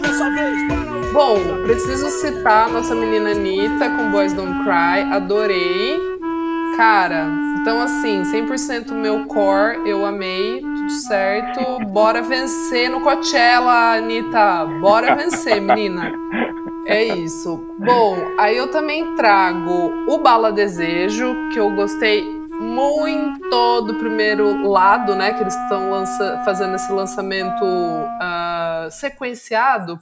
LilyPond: \new Staff \with { instrumentName = "clarinet" } { \time 4/4 \tempo 4 = 68 d'4 fis'2 e'4 | d'4 cis'4 fis'4 e'4 | d'2 cis'8 d'8 e'8 fis'8 | d'8 b4 e'2~ e'8~ |
e'1~ | e'8 fis'4 e'2 dis'8~ | dis'4. e'8 cis'8 fis'8 dis'8 cis'8 | b2. ais4 | }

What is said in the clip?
dessa vez. Bom, preciso citar a nossa menina Anitta com Boys Don't Cry, adorei. Cara, então assim, 100% meu core, eu amei, tudo certo. Bora vencer no Coachella, Anitta. Bora vencer, menina. É isso. Bom, aí eu também trago o Bala Desejo, que eu gostei muito do primeiro lado, né? Que eles estão fazendo esse lançamento ah, sequenciado.